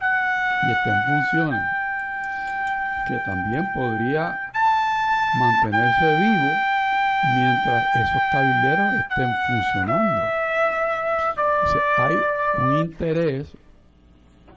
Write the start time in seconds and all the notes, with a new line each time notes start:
0.00 F#5
1.49 G5
4.53 A5
5.71 G5
9.10 F#5
9.87 E5
11.36 D5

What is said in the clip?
y está en funciones, que también podría mantenerse vivo mientras esos cabilderos estén funcionando. O hay un interés